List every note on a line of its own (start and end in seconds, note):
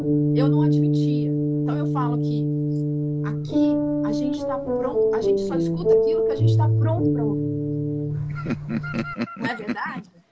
0.00 3.46 D3
3.51 4.37 D4
4.37 4.65 C#4
4.66 4.92 B3
4.92 5.21 A3
5.22 5.50 G3
5.50 5.78 E3
5.83 6.38 A3
6.38 6.96 A2
6.96 8.12 D3